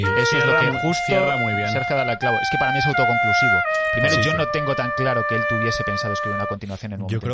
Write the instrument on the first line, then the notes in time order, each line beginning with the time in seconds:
trumpet
0.02 A#4
0.72 F5
2.21 G5
2.93 F5
3.64 D#5
4.38 D5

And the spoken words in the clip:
tío. Eso es lo que muy- justo cierra muy bien. Sergio da la clavo. Es que para mí es autoconclusivo. Primero, Ah, sí, yo sí. no tengo tan claro que él tuviese pensado escribir una continuación en Yo momento creo